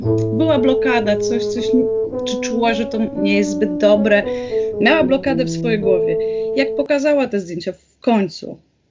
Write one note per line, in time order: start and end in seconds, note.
0.02 0.54 A2
0.54 1.03 A3
1.03 1.56 G#3
1.56 2.09 A3
2.12 2.64 B3
2.64 3.15 C#4
3.15 3.94 D4
3.96 4.22 C#4
4.23 4.49 B3
4.49 4.72 A3
4.72 4.98 G#3
5.00 5.25 F#3
5.25 5.78 E3
5.81 6.86 A3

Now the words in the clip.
była blokada, coś, coś, czy czuła, że to nie jest zbyt dobre. Miała blokadę w swojej głowie. Jak pokazała te zdjęcia w końcu,